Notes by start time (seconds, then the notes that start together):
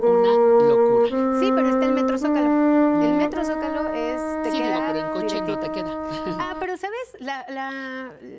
0.00 A#3
1.09 C4
2.20 D4
3.31 D#4